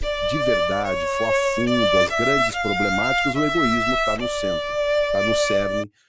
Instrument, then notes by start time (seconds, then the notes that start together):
violin
0.02 D5
0.84 C#5
1.67 D5
2.09 E5
2.52 F5
3.34 E5
4.19 D5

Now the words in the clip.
de verdade, for a fundo as grandes problemáticas, o egoísmo está no centro, está no cerne